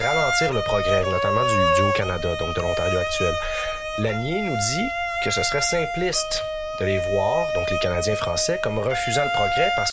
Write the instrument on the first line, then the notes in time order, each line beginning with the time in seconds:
violin
0.00 F5
0.51 D#5
1.02 C#5
2.01 D#5
4.08 F5
6.12 D#5
8.89 F5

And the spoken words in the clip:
ralentir le progrès, notamment du, du Haut-Canada, donc de l'Ontario actuel. Lanier nous dit que ce serait simpliste de les voir, donc les Canadiens français, comme refusant le progrès parce